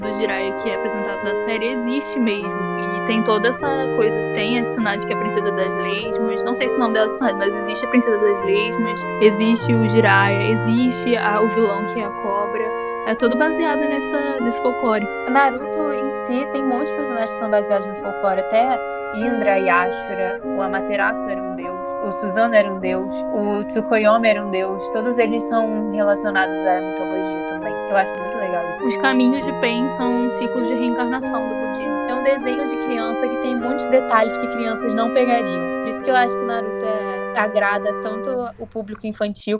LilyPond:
<<
  \new Staff \with { instrumentName = "trumpet" } { \time 4/4 \tempo 4 = 50 c''2 d''4 dis''4 | c''8 d''8 dis''4 d''4 c''4 | ais'4 c''4 cis''4 dis''4 | f''4 dis''2 f''4 |
g''4 gis''2.~ | gis''2 g''4 gis''4 | ais''2 gis''4 g''4 | f''4 dis''4 d''2 | }
  \new Staff \with { instrumentName = "horn" } { \time 4/4 g'4 gis'2 g'4 | gis'4 g'4 f'8 ais'4 a'8 | f'4 a'4 ais'4 gis'4~ | gis'8 ais'8 c''2 cis''4~ |
cis''4 dis''4 cis''4 dis''4 | cis''8 b'8 ais'2 c''4 | dis''2 c''4 ais'8 c''8 | d''4 c''4 b'2 | }
  \new Staff \with { instrumentName = "trombone" } { \time 4/4 dis'2 f'4 ais4 | f'4 ais8 c'8 d'16 dis'16 f'4 dis'8 | d'4 f'2 dis'4 | f'8 g'8 gis'2. |
ais'4 gis'8 fis'8 f'4 dis'4 | f'2 dis'4. f'8 | g'8 gis'8 ais'4 dis'8 f'8 g'4 | gis'8 g'2.~ g'8 | }
  \new Staff \with { instrumentName = "tuba" } { \time 4/4 c'8 ais8 gis4 f4 dis4 | f4 g8 a8 ais4 f4 | ais,4 f4 ais4 c'4 | cis'4 gis2 cis'4 |
c'8 ais8 c'4 cis'4 c'4 | cis'4 d'4 dis'4 gis4 | g8 f8 g8 e'8 c'8 d'8 dis'4 | b4 c'4 g2 | }
>>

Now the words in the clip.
do Jiraiya que é apresentado na série, existe mesmo. E tem toda essa coisa. Tem a Tsunade, que é a princesa das leis, mas não sei se o nome dela é Tsunade, mas existe a princesa das leis, mas existe o Jiraiya, existe a, o vilão que é a cobra. É todo baseado nessa, nesse folclore. Naruto em si tem muitos personagens que são baseados no folclore. Até Indra e Ashura, o Amaterasu era um deus, o Suzano era um deus, o Tsukuyomi era um deus. Todos eles são relacionados à mitologia também. Eu acho muito legal isso. Os caminhos de Pen são ciclos de reencarnação do budismo. É um desenho de criança que tem muitos detalhes que crianças não pegariam. Por isso que eu acho que Naruto é... agrada tanto o público infantil